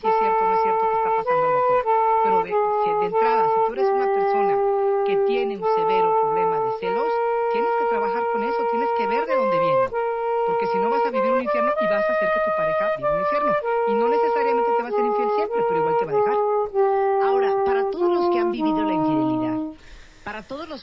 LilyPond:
\new Staff \with { instrumentName = "saxophone" } { \time 4/4 \tempo 4 = 97 a'2 b'4 a'4 | gis'4 a'4 g'2~ | g'4 a'2 ais'4~ | ais'2. c''4 |
ais'2 c''8 d''8 dis''4~ | dis''4 d''4 ais'2 | gis'4 ais'4 gis'4 g'4~ | g'4 f'4 dis'2 | }